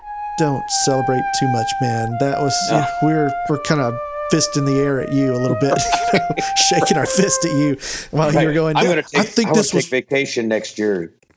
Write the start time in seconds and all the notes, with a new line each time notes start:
0.00 G#5
0.68 G5
2.10 F5
3.50 D5
4.93 D#5
5.63 F5
6.34 G5
7.04 C5